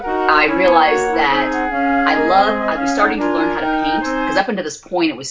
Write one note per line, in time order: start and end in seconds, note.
0.00 0.46 D#4
0.00 0.45 F#4
0.00 0.45 A#4
0.00 0.42 F#5
0.45 0.65 C#4
0.45 0.85 E4
0.45 1.30 C#5
0.45 0.85 G#5
0.65 0.85 B3
0.85 1.26 A#3
0.85 1.06 F#4
0.85 1.26 F#5
1.09 1.27 E4
1.27 1.69 C4
1.27 1.69 D#4
1.27 3.18 G#4
1.27 1.50 G#5
1.51 1.71 F#5
1.69 2.32 C#4
1.69 2.12 C#4
1.69 2.13 F5
2.13 2.32 A#3
2.13 2.76 D#5
2.32 2.74 G#3
2.32 2.74 C4
2.74 2.95 C#4
2.74 3.15 C#4
2.74 2.95 F5
2.95 3.17 D#4
2.95 3.16 F#5
3.15 3.57 D4
3.15 3.59 F4
3.15 4.00 A#4
3.15 3.59 G#5
3.59 4.41 D#4
3.59 4.02 D#4
3.59 4.01 G5
4.00 4.41 C4
4.00 4.41 C5
4.00 4.41 G#5